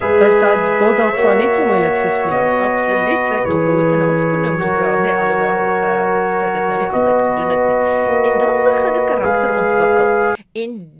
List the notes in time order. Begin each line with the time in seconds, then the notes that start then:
0.00 G#3 G#4 B4 E5
1.11 A#3 F#4 C#5
2.29 B3 D#5
2.89 B4
3.44 E3 G#4 C#5
4.59 F#3 F#4 A#4
6.92 B3 B4 D#5
8.06 A#3
9.23 G#3 G#4 F5